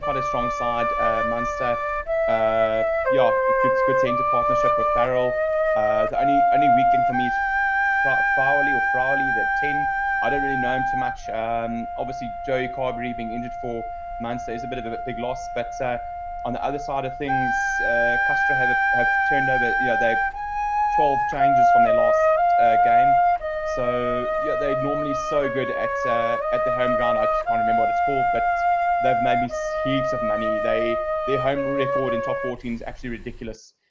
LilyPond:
\new Staff \with { instrumentName = "flute" } { \time 4/4 \tempo 4 = 59 d''2 e''4 c''4 | d''4 dis''4 f''4 g''4~ | g''2. f''4~ | f''1~ |
f''4 g''2. | gis''4 f''8 dis''8 f''4 dis''4~ | dis''4 cis''4 dis''4 f''4~ | f''4 dis''2 cis''4 | }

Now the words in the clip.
quite a strong side, uh, Munster. Uh, yeah, good, good centre partnership with Farrell. Uh, the only only weakling for me is Fowley or Frowley, that 10. I don't really know him too much. Um, obviously, Joey Carbery being injured for Munster is a bit of a big loss, but uh, on the other side of things, uh, Castres have have turned over. You know, they 12 changes from their last uh, game. So yeah, they're normally so good at uh, at the home ground. I just can't remember what it's called, but they've made me heaps of money. They their home record in top 14 is absolutely ridiculous.